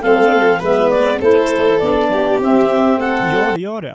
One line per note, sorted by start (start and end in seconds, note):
0.00 0.59 A3
0.00 0.61 C4
0.00 0.59 A4
0.00 0.61 F5
0.59 1.20 G#3
0.59 1.21 B3
0.59 1.18 B4
0.59 0.89 E5
0.89 1.19 D5
1.20 1.80 A3
1.20 1.80 E4
1.20 2.09 A4
1.20 1.79 C5
1.79 2.40 B3
1.79 2.40 D4
1.79 2.38 D5
2.12 2.99 G4
2.40 2.97 C4
2.40 3.56 C4
2.40 3.00 E5
2.97 3.56 A3
2.97 3.56 A4
2.97 3.56 F#5